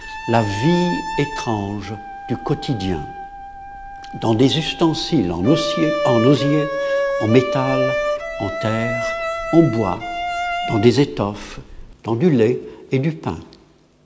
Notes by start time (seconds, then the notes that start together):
0.00 A5
1.81 G5
5.44 D5
6.37 C#5
7.28 D5
8.19 E5
9.99 F5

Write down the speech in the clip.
la vie étrange du quotidien, dans des ustensiles en osier, en, osier, en métal, en terre, en bois, dans des étoffes, dans du lait et du pain.